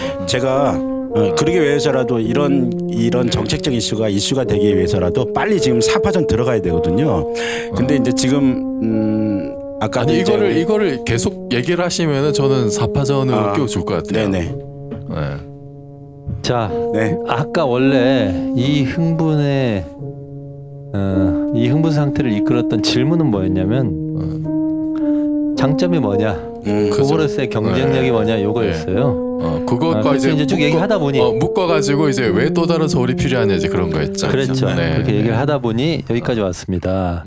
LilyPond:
\new Staff \with { instrumentName = "tuba" } { \time 4/4 \tempo 4 = 54 cis'8 c'8 ais4 f4 fis4 | gis4 a4 ais4 c'4 | cis'4 ais4 fis4 gis4~ | gis4 cis2 ais4 |
c'4 cis'4 cis4 d'4 | dis'4 dis4 dis'8 d'8 c'8 ais8 | gis4 ais4 b4 c'8 b8 | a8 g8 f4 g4 c4 | }